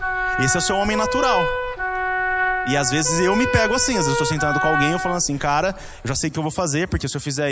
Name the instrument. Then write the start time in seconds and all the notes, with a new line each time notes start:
oboe
0.00 F#4
0.91 B4
1.77 F#4
3.04 B4
3.91 A#4
4.36 F#4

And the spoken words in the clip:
Esse é o seu homem natural. E às vezes eu me pego assim, às vezes eu estou sentado com alguém eu falando assim, cara, eu já sei o que eu vou fazer, porque se eu fizer